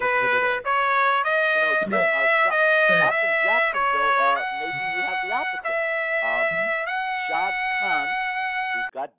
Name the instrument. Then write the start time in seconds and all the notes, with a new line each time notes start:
trumpet
0.00 B4
0.64 C#5
1.24 D#5
1.91 E5
2.51 D#5
3.10 E5
3.73 C#5
4.36 F#5
5.63 E5
6.86 F#5